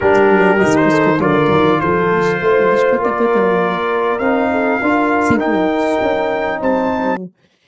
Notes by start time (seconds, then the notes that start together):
0.00 G3 D4 G4 A#4
0.58 D#3 D#4
0.75 C5
0.89 A4
1.20 D3 F4 A#4 D5
1.50 D#3
1.79 F3 A4 C5
2.40 A3 C5
2.98 A#3 A#4 D5
4.18 C4 D#4 F5
4.51 A4
4.82 D4 F4 A#4
5.37 D#4 G5
6.01 C#4
6.60 C4 C5 A5